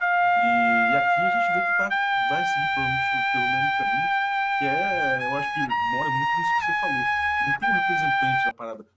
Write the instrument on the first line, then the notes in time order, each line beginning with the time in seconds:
trumpet
0.00 F5
1.90 G5
5.19 G#5
5.69 A#5
6.61 G#5
7.61 G5